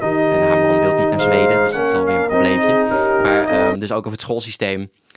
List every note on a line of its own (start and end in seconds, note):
0.00 1.17 D#3
0.00 1.73 D#4
0.00 1.15 G4
0.00 1.15 D#5
1.15 1.74 G#3
1.15 1.73 C5
1.15 1.72 F5
1.72 2.31 A#3
1.72 2.30 C#4
1.72 2.59 A#4
1.72 2.00 F#5
2.06 2.28 F5
2.28 2.89 C4
2.28 3.75 D#4
2.28 2.86 D#5
2.59 2.88 G#4
2.89 3.19 C#4
2.89 3.46 G4
2.89 3.45 A#4
3.19 3.48 D#4
3.45 3.75 C4
3.45 3.75 A4
3.45 3.74 D#5